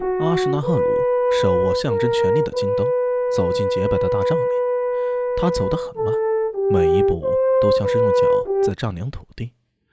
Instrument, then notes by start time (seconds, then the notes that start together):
horn
0.00 F#4
0.62 B4
1.87 A#4
2.52 B4
5.95 A4
6.53 G4
7.21 C5
7.82 B4
8.45 G4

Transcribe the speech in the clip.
阿什纳赫鲁手握象征权力的金刀，走进洁白的大帐里。他走得很慢，每一步都像是用脚在丈量土地。